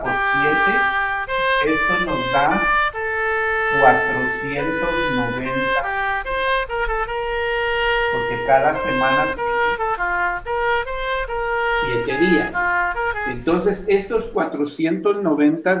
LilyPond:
\new Staff \with { instrumentName = "oboe" } { \time 4/4 \tempo 4 = 144 g'2. c''4 | d''4 c''4 d''4 a'4~ | a'2. b'4~ | b'4 c''4 g'4 c''4 |
ais'8 a'8 ais'2.~ | ais'4 c''4. ais'4 a'8 | f'4 ais'4 c''4 ais'4~ | ais'4 gis'4 f'4 ais'8 gis'8 | }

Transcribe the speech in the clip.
por siete. Esto nos da 490 días, porque cada semana tiene siete días. Entonces, estos 490